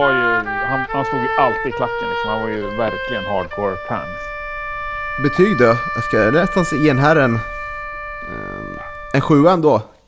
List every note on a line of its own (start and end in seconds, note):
0.00 0.43 F4
0.44 0.88 G4
0.88 1.70 A4
1.70 2.57 A#4
2.60 3.47 C5
3.49 9.58 D5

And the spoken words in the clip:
var ju, han, han stod ju alltid i klacken liksom. Han var ju verkligen hardcore fan. Betyg då? Jag ska nästan ge den här en... En, en sjua ändå.